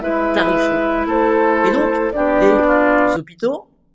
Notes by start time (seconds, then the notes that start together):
0.00 G#3 E4 B4 E5
1.05 A3 A4 C5
2.11 B3 D4 G4 D5
2.67 F4